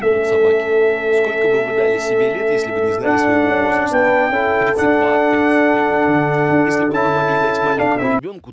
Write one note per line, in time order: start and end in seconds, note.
0.00 3.03 A3
0.00 3.02 C#4
0.00 3.89 A4
0.00 3.04 E5
3.02 4.31 D4
3.02 3.46 D4
3.02 3.90 F#5
3.47 3.90 C#4
3.90 4.29 B3
3.90 4.32 B4
3.90 4.77 G5
4.29 4.72 C#4
4.29 4.75 E4
4.29 8.19 A4
4.76 6.92 D4
4.76 6.07 D4
4.76 6.93 F#5
6.07 6.49 D3
6.49 6.91 D4
6.91 7.77 C#4
6.91 7.77 E4
6.91 7.79 A5
7.77 7.99 D4
7.77 7.97 F5
7.97 8.19 C4
7.97 8.19 E4
7.97 8.19 E5